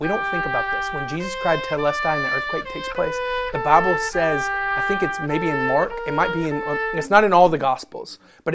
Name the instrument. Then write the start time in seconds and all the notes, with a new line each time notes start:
oboe
0.02 G4
1.18 C5
1.77 D5
2.64 C5
2.94 B4
3.52 A4
4.12 G4
5.28 A4
5.89 A#4
6.50 A4